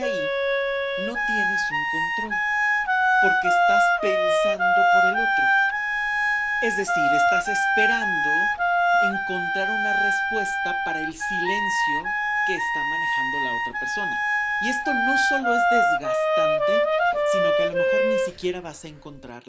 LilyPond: \new Staff \with { instrumentName = "clarinet" } { \time 4/4 \tempo 4 = 105 cis''2 gis''4 ais''4 | gis''4 fis''4 f''4 dis''4 | f''4 g''4 gis''2 | f''4 g''4 gis''4 f''4 |
g''2.~ g''8 gis''8 | ais''4 gis''4 ais''2 | gis''2 g''4 f''4 | dis''4 d''8 dis''16 f''16 d''4 c''4 | }